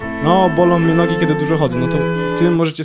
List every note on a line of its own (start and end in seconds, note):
0.00 0.84 A3
0.00 1.72 C4
0.00 0.83 E4
0.00 1.69 A4
0.85 1.72 F3
0.85 1.71 A4
1.71 2.57 E3
1.71 2.14 E4
1.71 2.57 G#4
1.71 2.56 B4
2.14 2.57 D4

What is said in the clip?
no, bolą mnie nogi, kiedy dużo chodzę, no to tym możecie